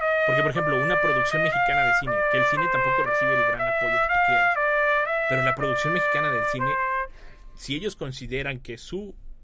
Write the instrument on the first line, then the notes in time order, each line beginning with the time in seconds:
trumpet
0.00 D#5
0.55 D5
1.31 D#5
1.52 F5
2.06 D5
2.56 C5
3.05 D5
3.58 E5
4.08 F5
4.55 D5
5.06 E5
5.59 D5
6.58 C5